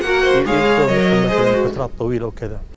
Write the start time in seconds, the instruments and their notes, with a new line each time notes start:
0.00 cello A#3, viola F#4, violin A#4 F#5
0.23 violin C5
0.45 cello G#3, viola G#4, violin C#5 F5
0.87 cello F#3, viola A#4, violin D#5
1.27 cello G#3, viola G#4, violin C5
1.52 viola F#4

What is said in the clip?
ي- يفضلوا معهم مثلا فترات طويلة وكذا.